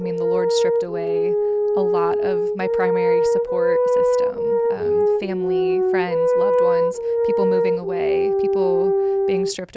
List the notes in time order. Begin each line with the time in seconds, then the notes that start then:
0.00 A#4
0.88 G#4
2.59 A#4
3.46 B4
4.34 A#4
4.77 G#4
5.22 F#4
6.07 B4
6.94 A#4
7.82 G4